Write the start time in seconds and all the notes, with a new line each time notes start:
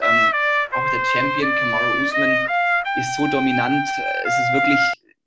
0.01 E5
0.32 D5
0.72 C5
1.41 D5
2.11 D#5
2.47 F5
2.84 G5
4.24 F5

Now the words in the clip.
Ähm, auch der Champion Kamaru Usman ist so dominant. Es ist wirklich,